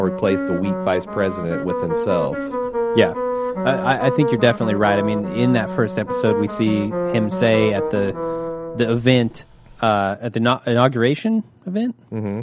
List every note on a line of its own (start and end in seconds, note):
0.00 0.21 F#3
0.21 0.62 C#4
0.62 1.04 F#3
1.05 1.47 G#3
1.48 1.66 C#4
1.66 1.87 B3
1.88 2.06 A#3
2.06 2.27 B3
2.31 2.50 C#4
2.50 2.70 B3
2.72 3.12 A#3
3.12 3.54 B3
3.54 3.96 F#3
3.98 4.19 B3
4.19 4.37 A#3
4.37 4.58 G#3
4.59 4.80 F#3
4.80 5.22 E3
5.22 6.05 F#3
6.06 6.24 B3
6.24 6.45 A#3
6.46 6.65 G#3
6.65 6.85 F#3
6.90 7.29 F3
7.29 7.50 F#3
7.51 7.72 E3
7.74 7.92 D#3
7.92 8.12 B2
8.12 8.95 E3